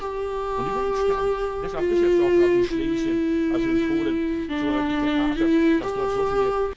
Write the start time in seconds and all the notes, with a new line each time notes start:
0.00 G4
1.77 F4
2.69 E4
4.49 D4
5.36 E4
5.82 G4